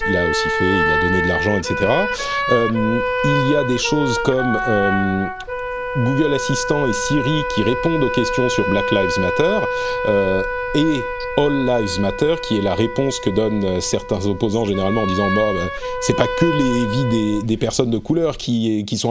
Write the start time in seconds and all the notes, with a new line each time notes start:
0.00 A4
1.64 B4
2.17 C#5
2.74 B4
3.83 A#4
4.36 F#4
5.47 B4
14.72 C#5
15.80 B4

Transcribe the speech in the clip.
Il a aussi fait, il a donné de l'argent, etc. il y a des choses comme Google Assistant et Siri qui répondent aux questions sur Black Lives Matter. et All Lives Matter, qui est la réponse que donnent euh, certains opposants généralement en disant bah, bah, c'est pas que les vies des, personnes de couleur qui, qui sont